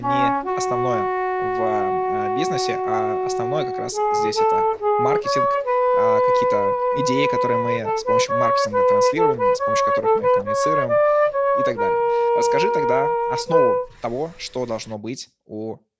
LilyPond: \new Staff \with { instrumentName = "saxophone" } { \time 4/4 \tempo 4 = 138 cis'4 fis'2.~ | fis'1~ | fis'4 gis'4 a'4 gis'4 | cis''4 b'2.~ |
b'2 a'8 b'8 cis''4 | b'4 a'8 b'8 cis''4 a'8 b'8 | cis''4 d''4 cis''4 ais'4~ | ais'2. b'4 | }